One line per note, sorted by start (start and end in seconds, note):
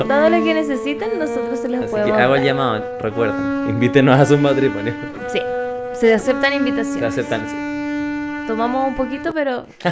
0.00 1.01 A3
1.01 2.05 A#3
2.06 3.09 B3
3.09 4.11 C#4
4.11 5.15 D4
5.16 6.19 B3
6.20 7.21 C#4
7.21 9.28 D4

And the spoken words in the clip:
Todo lo que necesiten, nosotros se los Así que podemos hago el llamado, recuerden, invítenos a su matrimonio. Sí, se aceptan Se invitaciones. aceptan, sí. Tomamos un poquito, pero